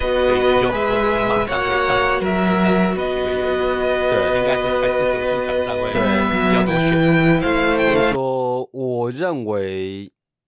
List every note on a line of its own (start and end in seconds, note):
0.00 0.73 B3
0.00 0.71 F#4
0.00 1.47 B4
0.00 0.73 D#5
0.71 1.47 G#3
0.71 1.45 G#4
0.71 1.48 E5
1.47 2.21 A#3
1.47 5.92 F#4
1.47 2.21 C#5
1.47 2.22 F#5
2.21 2.95 F#3
2.21 2.95 A#4
2.21 2.98 E5
2.95 5.91 B3
2.95 7.40 B4
2.95 5.93 D#5
5.92 6.31 G3
5.92 6.66 B3
5.92 6.66 E5
6.32 6.68 F#3
6.66 7.42 E3
6.66 8.15 E4
6.66 7.40 G5
7.40 8.16 A3
7.40 8.14 C5
7.40 7.78 F5
7.78 7.95 G5
7.95 8.14 F5